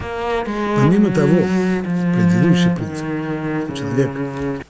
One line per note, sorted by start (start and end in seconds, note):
0.00 0.46 A#3
0.46 0.91 G#3
0.91 1.83 F#3
1.85 2.77 F3
2.79 3.68 D#3
3.68 4.60 C#3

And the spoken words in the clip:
Помимо того, предыдущий принцип, что человек–